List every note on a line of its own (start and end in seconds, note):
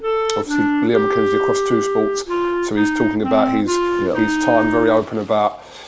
0.00 0.46 A4
0.46 0.91 D4
0.91 2.26 G4
2.26 2.72 F4
2.73 3.18 D#4
3.21 3.64 C4
3.64 4.10 F4
4.11 5.03 D#4